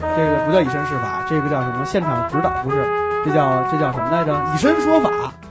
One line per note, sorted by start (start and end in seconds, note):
0.01 0.65 D#4
0.65 1.97 F#4
2.01 2.32 E4
2.32 2.65 F#4
2.69 3.28 G#4
3.28 3.94 F#4
3.96 4.29 E4
4.29 4.62 F#4
4.63 5.26 G#4